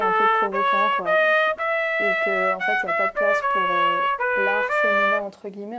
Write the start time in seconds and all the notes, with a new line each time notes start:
0.00 A4
0.52 C#5
1.05 D#5
1.58 E5
2.59 F#5
2.86 E5
3.15 D5
3.41 C#5
4.18 B4
4.68 D5